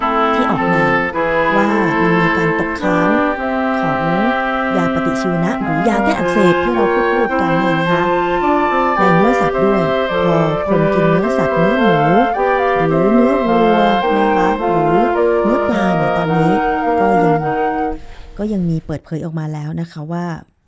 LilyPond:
<<
  \new Staff \with { instrumentName = "flute" } { \time 4/4 \tempo 4 = 107 a'2 b'4 c''4~ | c''4 d''4 e''2~ | e''2 f''4 gis''4 | g''2 a''2 |
g''8 f''8 e''4 d''2 | e''4 f''4 g''8 f''8 e''4 | f''4 g''4 f''4 d''4 | dis''4 fis''4 f''4 fis''4 | }
  \new Staff \with { instrumentName = "oboe" } { \time 4/4 e'4 a'4 gis'4 a'4~ | a'4 g'2.~ | g'2 gis'8 ais'8 c''4 | cis''4 c''2 d''4~ |
d''4 c''2 b'4 | c''2 d''4 c''4~ | c''2. ais'4~ | ais'1 | }
  \new Staff \with { instrumentName = "clarinet" } { \time 4/4 c'2 e'2~ | e'4 d'4 c'2~ | c'2. f'4~ | f'4 e'4 f'2 |
g'2 a'4 g'4~ | g'4 a'4 g'2 | a'4 dis'4 f'2 | ais4 dis'4. d'8 dis'4 | }
  \new Staff \with { instrumentName = "bassoon" } { \time 4/4 a4 f4 e4 a4~ | a4 b4 c'2~ | c'2 gis8 g8 f4 | ais4 c'4 f4 d'8 c'8 |
b4 c'4 f4 g4 | c'8 b8 a4 b4 c'4 | f4 ais4 a4 ais8 gis8 | fis8 f8 dis4 ais4 dis4 | }
>>